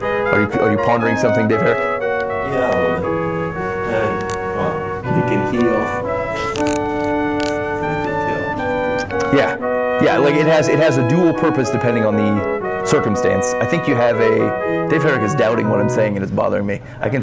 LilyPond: <<
  \new Staff \with { instrumentName = "trumpet" } { \time 4/4 \tempo 4 = 119 dis''8 f''8 fis''8 ais''8 gis''8 fis''8 e''4 | fis''8 e''8 dis''4 cis''2~ | cis''2 b'4 d''4 | e''4 fis''2~ fis''8 g''8 |
a''4 g''4 fis''4 dis''4 | gis''1 | fis''8 e''8 dis''8 e''8 dis''2 | e''8 dis''4 cis''4. b'4 | }
  \new Staff \with { instrumentName = "horn" } { \time 4/4 b'4 cis''4 dis''4 cis''4~ | cis''4 b'2 ais'4~ | ais'2 fis'4 b'4~ | b'8 a'2.~ a'8~ |
a'4 b'4 cis''4 b'4~ | b'2. e''8 dis''8 | cis''8 b'8 ais'4 b'2~ | b'2~ b'8 ais'8 fis'4 | }
  \new Staff \with { instrumentName = "trombone" } { \time 4/4 gis'4 fis'8 f'8 dis'4 gis'4 | fis'2 gis'4 fis'4~ | fis'2 d'4 fis'4 | e'4 d'2.~ |
d'2 cis'4 fis'4 | e'2~ e'8 fis'8 gis'4 | cis'4 fis'2. | e'8 fis'8 gis'4 fis'8. e'16 dis'4 | }
  \new Staff \with { instrumentName = "tuba" } { \time 4/4 gis4 ais4 c'4 cis'8 b8 | ais4 b4 e4 fis4~ | fis2 b,4 b4 | cis'4 d'2. |
cis'4 b4 ais4 b4 | e4 e'4. dis'8 cis'8 b8 | ais8 gis8 fis4 b4. ais8 | gis8 fis8 e4 fis4 b,4 | }
>>